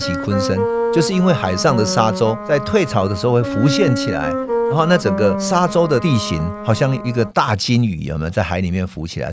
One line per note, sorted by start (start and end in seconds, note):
0.00 0.26 C#4
0.30 0.55 C4
0.55 1.09 A#3
1.09 1.65 G#3
1.67 2.22 F#3
2.22 3.34 G#3
3.40 4.20 C#4
4.20 4.47 C4
4.47 4.75 A#3
4.78 5.03 G#3
5.03 5.59 G3
5.64 7.31 G#3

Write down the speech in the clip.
几昆森就是因为海上的沙洲在退潮的时候会浮现起来，然后那整个沙洲的地形好像一个大鲸鱼，有没有在海里面浮起来？